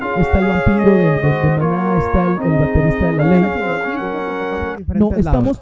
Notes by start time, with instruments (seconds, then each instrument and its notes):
0.00 tuba C#4, trombone F4, horn G#4, trumpet F5
0.21 trombone F#4
0.41 trombone G#4, horn C#5
0.78 tuba G#3, trumpet D#5
1.21 trombone F#4, horn C5
1.59 tuba A#3, trombone F4, horn A#4, trumpet C#5
2.36 tuba C4, trombone D#4, horn G#4, trumpet D#5
3.19 trombone C#4, tuba C#4, trumpet F5
3.59 trombone C4
3.83 trombone C#4
3.96 tuba F#3, horn A#4, trumpet F#5